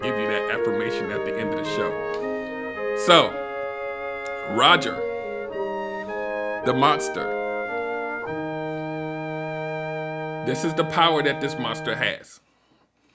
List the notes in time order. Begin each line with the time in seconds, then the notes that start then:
0.00 G#3 G#4 C5 D#5
0.54 A#3 F4 A#4 C#5
0.85 G#3
1.07 G3 D#4 A#4
1.40 D#3
1.62 G#3 G#4 C5
1.90 A#3 C#5
2.20 C4 D#5
2.48 A#4
2.74 G#3 G#4 C5
3.29 C#4 C#5 F5
4.67 C4
4.94 A#3 A#4
5.21 G#3
5.49 G3 D#4 A#5
6.04 G#3 C5 G#5
6.60 A#3 G4 G5
7.15 G#3 C5 F5
7.66 A#3 D4
7.73 A#4
8.25 D#3 D#4 G5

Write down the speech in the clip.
to give you that affirmation at the end of the show. So, Roger, the monster. This is the power that this monster has.